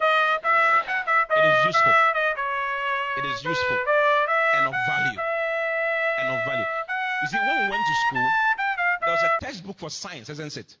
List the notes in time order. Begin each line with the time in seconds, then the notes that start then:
0.00 D#5
0.43 E5
0.87 F#5
1.06 E5
1.29 D#5
1.73 E5
2.14 D#5
2.36 C#5
3.44 B4
3.86 D5
4.27 E5
4.71 F#5
5.16 E5
6.87 F#5
7.31 G5
7.71 A#5
8.14 A5
8.57 G5
8.77 F5
9.01 E5